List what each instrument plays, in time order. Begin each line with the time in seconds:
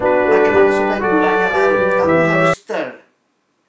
0.00 tuba B3, trombone D4, horn F#4, trumpet B4
0.25 tuba A3
0.51 tuba G3, horn G4
0.99 tuba F#3, trombone F#4, horn A4, trumpet D5
1.53 tuba G3, trombone G4, horn B4
1.77 tuba F#3
2.03 tuba E3, trumpet E5
2.30 horn C#5